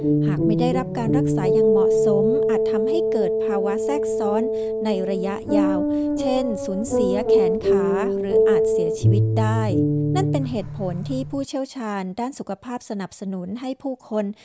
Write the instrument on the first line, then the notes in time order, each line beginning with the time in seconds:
tuba
0.00 D3
0.37 E3
0.70 F#3
1.06 D3
1.41 A3
5.48 D4
6.16 C#4
6.90 B3
7.24 A3
7.63 G3
8.29 A3
9.02 A2
9.68 D3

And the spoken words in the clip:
หากไม่ได้รับการรักษาอย่างเหมาะสม อาจทำให้เกิดภาวะแทรกซ้อนในระยะยาวเช่น สูญเสียแขนขาหรืออาจเสียชีวิตได้นั่นเป็นเหตุผลที่ผู้เชี่ยวชาญด้านสุขภาพสนับสนุนให้ผู้คน